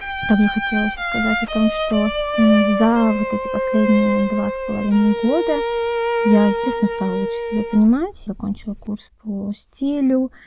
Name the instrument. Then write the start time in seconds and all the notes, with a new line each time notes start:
violin
0.00 G5
0.97 F5
1.47 D#5
1.92 D5
2.94 C5
4.90 A#4